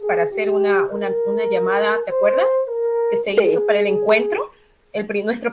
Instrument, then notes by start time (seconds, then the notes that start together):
horn
0.00 G#4
0.31 G4
0.90 A#4
2.08 C5
2.67 A#4
3.29 G#4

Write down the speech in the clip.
para hacer una, una, una llamada, ¿te acuerdas? Que se Sí. hizo para el encuentro, el, nuestro